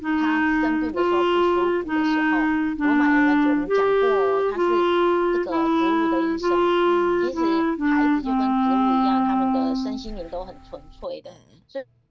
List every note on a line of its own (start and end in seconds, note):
0.00 0.91 D#4
0.93 1.84 F4
1.85 2.76 D#4
2.76 3.67 D4
3.67 4.54 G4
4.54 5.45 F4
5.48 6.39 E4
6.39 7.30 F4
7.32 7.76 E4
7.76 8.21 D4
8.21 10.03 C4